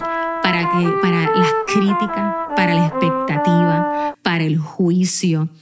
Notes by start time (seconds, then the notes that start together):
0.00 E4
0.62 F4
0.84 G4
1.24 A4
1.67 G4
1.88 F4
2.08 E4
2.49 D4
2.91 C4
3.33 D4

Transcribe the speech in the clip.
para, que, para las críticas, para la expectativa, para el juicio.